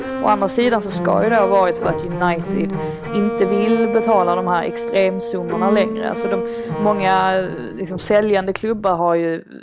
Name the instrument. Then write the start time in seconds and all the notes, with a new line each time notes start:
double bass
0.00 C4
0.61 G#3
0.92 F3
1.22 A#3
1.86 D#3
2.12 F3
2.44 G3
2.74 D#3
3.05 A#3
5.52 A3
6.11 A#3
6.70 D#3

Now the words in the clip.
å andra sidan så ska ju det ha varit för att United inte vill betala de här extremsummorna längre. Alltså de, många eh, liksom, säljande klubbar har ju